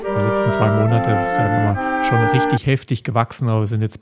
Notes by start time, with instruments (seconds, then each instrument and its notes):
0.00 clarinet G4, oboe A#4, flute D5
0.06 bassoon G3
0.46 flute E5
0.86 bassoon F3, clarinet C4, oboe A4, flute F5
1.30 clarinet D4
1.73 bassoon C4, clarinet D#4, oboe G4, flute G5
2.13 bassoon A#3, clarinet D4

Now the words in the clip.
Also letzten zwei Monate ist ja nochmal schon richtig heftig gewachsen, aber wir sind jetzt